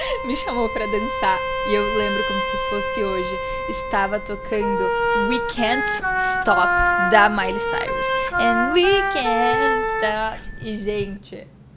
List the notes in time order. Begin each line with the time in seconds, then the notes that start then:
0.00 C5
4.60 A#4
5.56 G#4
6.01 F#4
6.44 F4
7.41 A#4
7.85 C5
8.31 F4
8.82 G4
9.23 A4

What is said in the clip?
me chamou pra dançar. E eu lembro como se fosse hoje. Estava tocando We Can't Stop da Miley Cyrus. And we can't stop. E, gente,